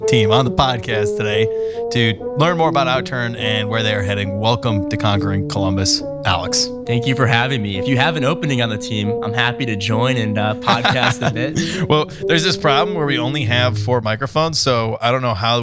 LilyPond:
\new Staff \with { instrumentName = "tuba" } { \time 4/4 \tempo 4 = 138 a4 fis4 gis4 a4 | ais4 b4 e8. fis4 b16~ | b4.~ b16 cis'4 d'4 d16~ | d8. d'4 cis'4 b4 ais16~ |
ais4.~ ais16 b2~ b16~ | b8. ais2 b4~ b16~ | b2 dis8 e8 fis4 | g4 gis4 dis4 gis,4 | }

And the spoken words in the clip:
team, on the podcast today to learn more about Outturn and where they are heading. Welcome to Conquering Columbus, Alex. Thank you for having me. If you have an opening on the team, I'm happy to join and uh, podcast a bit. Well, there's this problem where we only have four microphones, so I don't know how